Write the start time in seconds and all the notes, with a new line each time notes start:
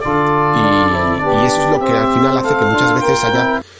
0.00 D3 F4 A4 D5
0.60 D4
0.91 C4 E4
1.19 B3 D4 G4
1.79 C4 E5
2.40 A3 A4 F5
2.72 D4 F4
3.00 A#3 A#4 G5
3.31 C4 E4